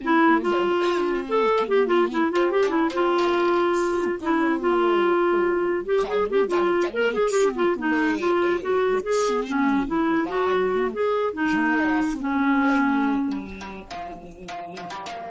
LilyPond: \new Staff \with { instrumentName = "clarinet" } { \time 4/4 \tempo 4 = 143 e'4 f'2 a'4 | g'8 f'8 e'8 f'8 g'8 e'8 f'4~ | f'2 e'4 f'4~ | f'2 g'8 gis'8 g'8 f'8~ |
f'8 ais'8 gis'8 g'8 f'8 dis'4 f'8~ | f'8 fis'4 gis'4 cis'4 e'8~ | e'8 fis'4. gis'4 dis'4~ | dis'4 cis'2. | }